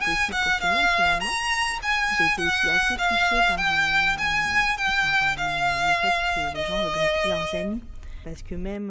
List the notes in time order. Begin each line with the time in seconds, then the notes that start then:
0.00 G#5
0.32 F#5
0.60 F5
1.20 A#5
1.82 G#5
2.37 F#5
2.98 F5
3.57 G5
4.18 G#5
4.77 G5
5.37 F5
6.54 D#5